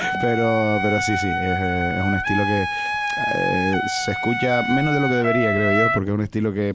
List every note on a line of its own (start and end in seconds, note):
0.00 2.24 F#5
2.24 3.73 G#5
3.73 5.23 F#5
5.23 5.98 E5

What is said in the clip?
Pero, pero sí, sí, es, es un estilo que eh, se escucha menos de lo que debería, creo yo, porque es un estilo que